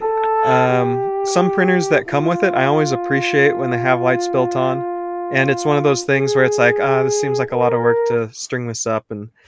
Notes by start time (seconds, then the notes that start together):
0.01 A4
0.68 G4
2.06 F4
6.10 G#4
7.50 A#4